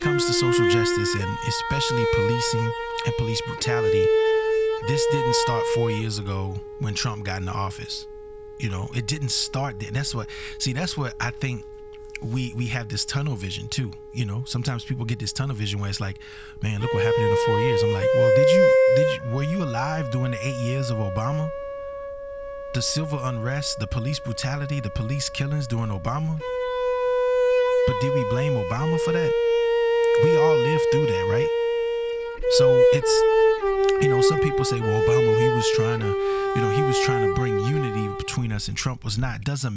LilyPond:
\new Staff \with { instrumentName = "violin" } { \time 4/4 \tempo 4 = 50 f'4 ais'2 a'4 | ais'4 gis'2.~ | gis'1~ | gis'2 ais'4 c''4 |
cis''1~ | cis''2 b'2 | ais'2. b'8 a'8 | g'4 a'4 g'2 | }